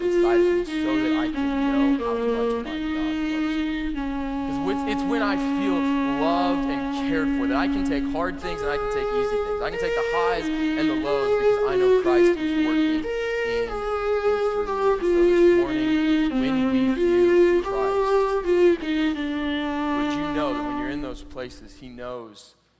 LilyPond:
\new Staff \with { instrumentName = "viola" } { \time 4/4 \tempo 4 = 91 f'4 dis'4 cis'4 ais4 | dis'2 cis'2~ | cis'1~ | cis'8. gis'2 ais'4 dis'16~ |
dis'8. gis'4 fis'8 f'8 dis'4 ais'16~ | ais'8. gis'4. g'8 f'4 dis'16~ | dis'8. c'4 f'4 g'4~ g'16 | f'8 dis'8 d'2. | }